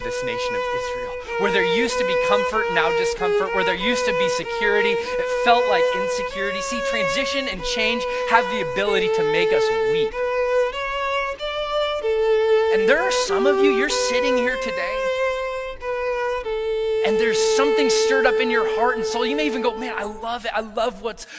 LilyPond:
\new Staff \with { instrumentName = "violin" } { \time 4/4 \tempo 4 = 95 b'2 ais'4 b'4 | ais'4 gis'8 ais'8 b'4 ais'4 | b'2 cis''2 | b'2 a'2 |
b'4 cis''4 d''4 a'4~ | a'8 b'8 g'4 b'4 c''4~ | c''4 b'4 a'2~ | a'1 | }